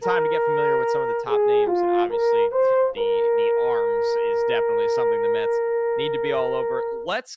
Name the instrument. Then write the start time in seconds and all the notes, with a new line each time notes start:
horn
0.01 A#4
1.27 G#4
1.67 F4
2.09 A#4
2.51 C5
2.96 A#4